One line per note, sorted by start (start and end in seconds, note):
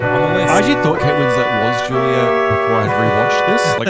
0.00 0.94 B2
0.00 0.97 D4
0.00 0.92 F#4
0.00 0.93 B4
0.95 1.90 B3
0.95 1.89 F#4
0.95 1.90 B4
0.95 1.91 D5
1.89 2.85 A#3
1.89 2.84 G4
1.89 2.87 C#5
1.89 2.87 E5
2.84 3.78 G#3
2.84 3.78 F#4
2.84 3.78 B4
2.84 3.78 D5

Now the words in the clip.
on the list. I actually thought Kate Winslet was Juliet before I had rewatched this. Like